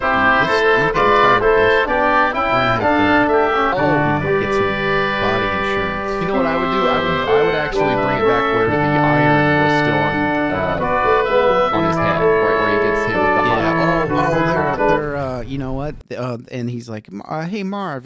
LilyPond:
<<
  \new Staff \with { instrumentName = "oboe" } { \time 4/4 \tempo 4 = 128 c''2 d''4 c''4 | d''4 g''4 f''4 e''4 | d''1~ | d''4. e''2 fis''8~ |
fis''8 g''8 e''4. fis''4.~ | fis''2. d''4 | e''4. d''8 cis''2 | d''4 cis''4 b'4 a'8 b'8 | }
  \new Staff \with { instrumentName = "oboe" } { \time 4/4 g'4 a'4 b'4 a'4 | g'4 e'4 a'4 g'4 | fis'4 b'2.~ | b'4. c''2~ c''8~ |
c''8 b'4 a'2~ a'8~ | a'2. b'4~ | b'4 a'8 gis'8 a'2~ | a'2~ a'8 gis'8 fis'8 b'8 | }
  \new Staff \with { instrumentName = "trombone" } { \time 4/4 e'2 f'4 e'4 | d'4 e'4 d'4. cis'8 | d'4 g'2.~ | g'2.~ g'8 a'8~ |
a'8 d'4 cis'4 d'4.~ | d'2~ d'8 e'8 fis'4 | b4 e'2. | d'4 e'4 fis'8 e'4 d'8 | }
  \new Staff \with { instrumentName = "tuba" } { \time 4/4 c'4 a4 gis4 a4 | b4 cis'4 d'4 a4 | d4 g2.~ | g4. c'4 b4 a8~ |
a8 g4 a4 d4.~ | d4. d'4 cis'8 b8 a8 | gis8 fis8 e4 a4 gis4 | fis4 e4 d8 e8 fis8 gis8 | }
>>